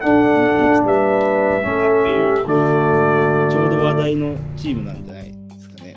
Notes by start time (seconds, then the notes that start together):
0.00 D4 A4 F#5
0.84 G3 B4 E5
1.61 A3 C#4 A4
2.05 G4
2.45 D3 A3 F#4 D5